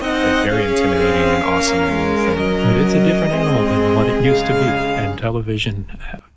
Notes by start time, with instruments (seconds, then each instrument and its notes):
0.00 cello C4, viola D#4, violin D#5 F#5
0.48 cello C#4, viola C#4, violin G#4 F5
0.98 cello C4
1.41 cello A#3, violin A#4
1.89 cello G#3
2.36 cello F#3, violin D#5
3.30 cello G#3, viola C4, violin G#4
4.22 cello C#3, viola G#3, violin F5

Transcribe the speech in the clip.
a very intimidating and awesome new thing. But it's a different animal than what it used to be, and television uh,